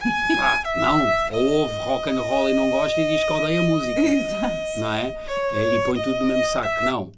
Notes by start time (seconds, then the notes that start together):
0.00 G#5
0.64 E5
1.33 D#5
5.27 C#5
5.95 D#5
6.62 E5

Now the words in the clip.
Epá, não. Ou ouve rock and roll e não gosta e diz que odeia música. Exato. Não é? Eh, e põe tudo no mesmo saco. Não.